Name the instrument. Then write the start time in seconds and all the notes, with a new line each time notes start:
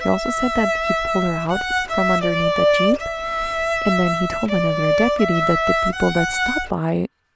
violin
0.00 E5
1.49 F#5
1.89 E5
2.21 D5
2.99 E5
4.48 D5
5.19 E5
5.92 F#5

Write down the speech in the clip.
He also said that he pulled her out from underneath the Jeep and then he told another deputy that the people that stopped by